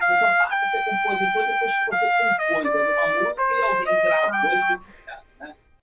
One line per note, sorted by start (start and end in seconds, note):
0.00 0.48 F5
0.50 1.91 G5
1.91 2.38 F5
2.38 2.62 D#5
2.64 3.36 D5
3.37 3.85 C5
3.85 4.32 D#5
4.32 4.80 G5